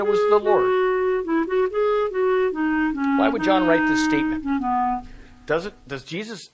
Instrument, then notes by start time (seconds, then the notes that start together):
clarinet
0.00 G#4
0.42 F#4
1.24 E4
1.46 F#4
1.70 G#4
2.10 F#4
2.51 D#4
2.92 C#4
3.35 D#4
4.40 C#4
4.58 B3